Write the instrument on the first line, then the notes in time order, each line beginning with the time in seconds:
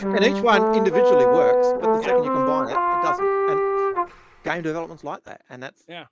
trombone
0.00 G3
0.50 A3
0.90 B3
1.80 A3
2.06 B3
2.23 C4
2.73 F4
3.18 G4
3.95 F4